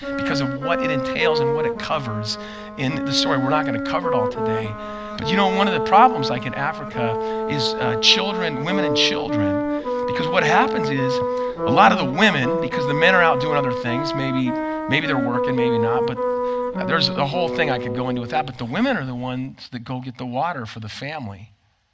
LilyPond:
\new Staff \with { instrumentName = "bassoon" } { \time 4/4 \tempo 4 = 104 cis'4 c'4 ais4 gis4~ | gis4 cis'2 b8 a8 | gis4 a2 gis4 | a2. d4 |
d'4 b4 a4 b4 | e8 fis8 gis8 e8 b2 | e'4 dis'4 cis'8 b8 ais4 | b4 fis4 b,2 | }